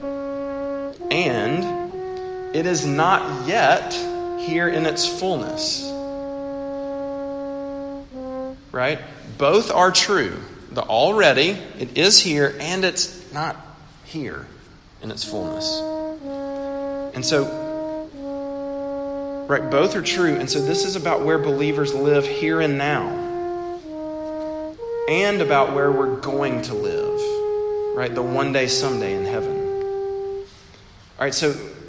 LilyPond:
\new Staff \with { instrumentName = "horn" } { \time 4/4 \tempo 4 = 63 cis'4 f'4 fis'2 | f'4. dis'8 cis'2~ | cis'8 c'8 cis'2.~ | cis'1 |
dis'4 cis'4 dis'4 cis'4~ | cis'8 dis'8 f'8 g'8 gis'2 | f'4 dis'4 ais'8 gis'8 g'8 dis'8 | gis'4. f'8 g'2 | }